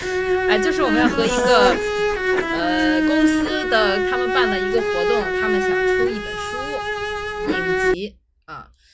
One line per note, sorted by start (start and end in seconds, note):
0.01 0.84 F#4
0.84 1.05 D#4
1.10 1.28 C#4
1.28 1.72 B3
1.74 2.16 G#4
2.16 2.38 F#4
2.40 2.59 E4
2.59 3.46 D#4
3.48 4.78 F#4
4.78 5.21 G#4
5.21 6.07 F#4
6.07 7.48 G#4
7.52 7.94 F#4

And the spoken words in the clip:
哎，就是我们要和一个呃公司的他们办了一个活动，他们想出一本书影集啊，